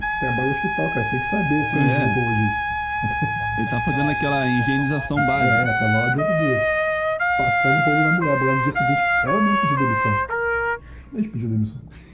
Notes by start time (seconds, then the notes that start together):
0.00 G#5
5.15 F5
5.64 F#5
6.17 D#5
7.19 F5
8.20 C5
8.75 F5
9.26 C#5
9.76 C5
10.29 A#4